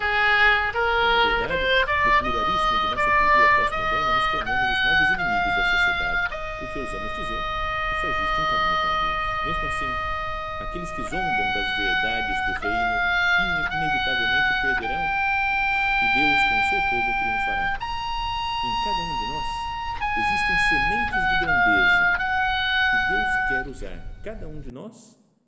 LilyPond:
\new Staff \with { instrumentName = "oboe" } { \time 4/4 \tempo 4 = 81 gis'4 ais'4 c''8 d''8 dis''4 | d''4 dis''4 fis''4 f''4~ | f''8 dis''2.~ dis''8~ | dis''2. fis''4~ |
fis''4 f''4. fis''4. | g''1 | ais''2. gis''4~ | gis''8 fis''8 f''4 fis''2 | }